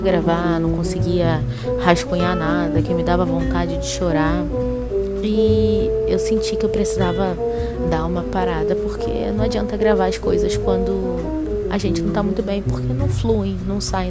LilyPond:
\new Staff \with { instrumentName = "tuba" } { \time 4/4 \tempo 4 = 147 g8 fis8 e4 fis4 b,4 | b4 cis'4 d'4 b4 | c'4 cis'4 d'4 b4 | g4 a2.~ |
a2 ais4 b4~ | b8 ais8 gis4 ais4 b4 | a4 gis4 ais4 b8 dis'8 | gis8 fis8 e4 fis4 b,4 | }